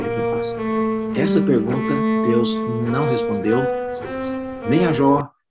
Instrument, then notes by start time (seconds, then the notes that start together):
double bass
0.00 A#3
0.58 A3
1.13 G3
1.73 A3
2.88 A#3
3.45 B3
4.04 C4
4.62 A#3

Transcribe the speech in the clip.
ele tem passado? Essa pergunta Deus não respondeu, nem a Jó,